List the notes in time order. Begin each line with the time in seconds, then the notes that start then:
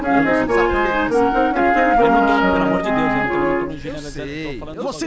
0.00 C#4 G#4 F5
0.08 C#4
0.23 C4 D#4 D#5
0.46 A#3 F4 C#5 G#5
0.68 G#3 C5
0.90 D#4
1.08 A#3 C#4 A#4 F#5
1.32 C4 D#4
1.50 C#4 F4 G#4 F5
1.73 C4 D#4
1.96 A#3 C#4 A#4
2.19 G#3
2.39 F#3 D#5
2.83 G#3 C4 G#4
3.25 C#3 F4 C#5